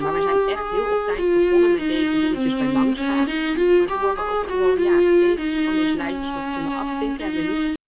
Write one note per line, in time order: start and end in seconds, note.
0.00 0.55 G4
0.55 1.15 G#4
1.18 1.78 F4
1.78 2.34 D#4
2.34 2.94 C4
2.96 3.26 C#4
3.26 3.56 D#4
3.56 3.86 F4
3.89 4.16 G4
4.16 4.46 G#4
4.49 4.76 F#4
4.76 5.36 F4
5.37 5.97 D#4
5.97 7.17 C#4
7.19 7.76 D#4